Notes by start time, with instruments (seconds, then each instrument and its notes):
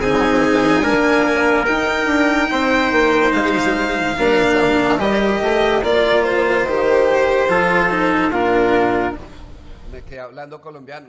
0.00 bassoon C4, cello D#4, trumpet G#4, violin G#5
0.81 cello A#3, bassoon D4, trumpet A#4
1.65 cello D#4, bassoon D#4, violin G5
2.05 bassoon D4
2.51 bassoon C4, trumpet C5
2.91 bassoon A#3
3.31 bassoon G#3, violin F5
4.17 bassoon A#3, cello D4, trumpet A#4
4.98 bassoon G3, cello G4, violin D#5
5.41 bassoon A3
5.82 bassoon A#3, cello F4, violin D5
6.23 violin C5
6.66 bassoon D#3, cello G4
7.48 bassoon F3, cello F4, trumpet A4
7.90 cello D#4
8.30 bassoon A#2, cello D4, trumpet F4, violin A#4